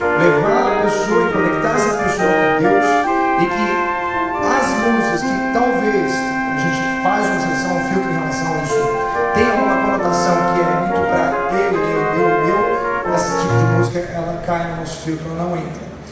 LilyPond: <<
  \new Staff \with { instrumentName = "flute" } { \time 4/4 \tempo 4 = 138 ais'2. dis''4~ | dis''8 f''8 g''4 f''4 g''4 | a''2. g''4~ | g''1~ |
g''1 | f''8 g''2~ g''8 f''4~ | f''2. dis''4 | f''8 dis''8 cis''4 c''8 ais'4. | }
  \new Staff \with { instrumentName = "trumpet" } { \time 4/4 f'4 g'8 gis'8 ais'2 | c''8 d''8 dis''4 d''4 c''4~ | c''2 d''2 | c''1~ |
c''1~ | c''4 d''4 c''4 a'4~ | a'4 ais'4 gis'8 ais'8 c''4~ | c''4. ais'8 a'4 f'4 | }
  \new Staff \with { instrumentName = "trombone" } { \time 4/4 d'4. dis'4 f'8 g'4 | gis'4 ais'4. gis'8 g'4 | f'1 | e'1~ |
e'1 | f'2 e'4 c'4~ | c'4 cis'8 dis'8 f'8 g'8 gis'8 fis'8 | f'2 dis'8 cis'4. | }
  \new Staff \with { instrumentName = "tuba" } { \time 4/4 ais8 a8 g4. f8 dis4 | gis4 dis'4 d'4 e'4 | f'4. e'8 d'8 c'8 ais4 | c'1~ |
c'1 | a4 ais4 c'4 f4~ | f4 ais8 c'8 cis'4 gis4 | a4 ais4 f4 ais,4 | }
>>